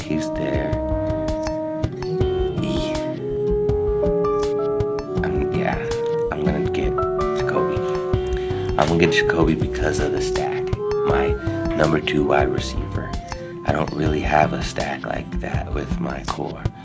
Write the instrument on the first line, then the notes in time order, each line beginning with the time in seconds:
horn
0.00 D#4
1.91 F#4
2.53 D#4
3.18 G#4
5.05 F#4
5.72 A#4
6.33 F#4
8.85 G#4
9.53 F#4
10.75 G#4
11.37 E4
12.00 F#4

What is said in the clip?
He's there. E. I'm, yeah, I'm gonna get Jacoby. I'm gonna get Jacoby because of the stack. My number two wide receiver. I don't really have a stack like that with my core.